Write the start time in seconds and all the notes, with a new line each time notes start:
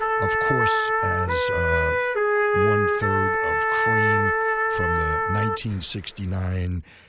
0.00 A4
1.28 B4
2.15 G#4
3.01 A4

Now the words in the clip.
Of course, as uh, one third of Cream from the 1969